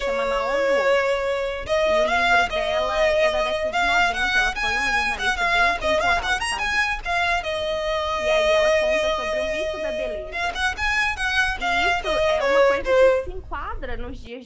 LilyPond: \new Staff \with { instrumentName = "violin" } { \time 4/4 \tempo 4 = 145 cis''1 | dis''4 f''4 dis''2~ | dis''4 f''4 fis''4 gis''4~ | gis''8 fis''8 f''4 dis''8 f''8 fis''8 ais''8 |
gis''4 f''4 dis''2~ | dis''1~ | dis''4 f''8 fis''8 gis''4 fis''4 | f''4 dis''4 cis''4 c''4 | }